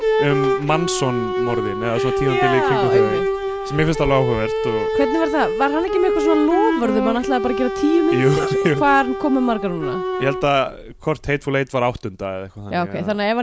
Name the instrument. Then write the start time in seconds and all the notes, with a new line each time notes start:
violin
0.00 A4
0.29 G4
0.68 F#4
1.93 G4
3.93 A4
5.86 G#4
6.50 E4
6.82 C4
7.21 G4
9.79 F#4